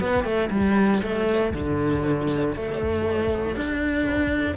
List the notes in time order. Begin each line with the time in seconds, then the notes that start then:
0.00 B3
0.24 A3
0.50 G3
1.02 A3
1.53 D3
2.55 A3
3.56 D4